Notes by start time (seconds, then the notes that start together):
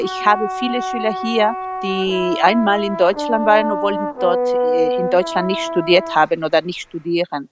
0.00 F#4
2.08 E4
3.12 D4
4.14 B3
5.18 E4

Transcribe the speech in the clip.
Ich habe viele Schüler hier, die einmal in Deutschland waren, obwohl dort äh, in Deutschland nicht studiert haben oder nicht studieren.